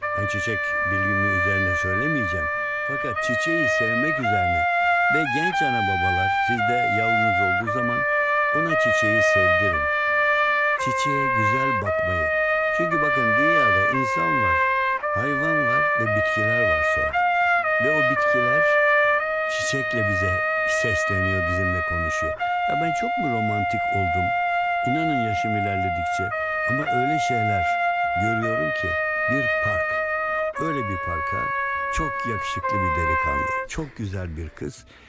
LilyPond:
\new Staff \with { instrumentName = "trumpet" } { \time 4/4 \tempo 4 = 57 d''2. dis''4 | f''4 gis''16 g''4 f''4 d''8.~ | d''16 dis''4 d''4 c''4 dis''8.~ | dis''16 d''4 c''4 d''4 dis''8.~ |
dis''16 f''8 dis''8 d''4 dis''4.~ dis''16~ | dis''4~ dis''16 f''2~ f''8.~ | f''4 dis''8 f''4. dis''4~ | dis''4 cis''2 c''4 | }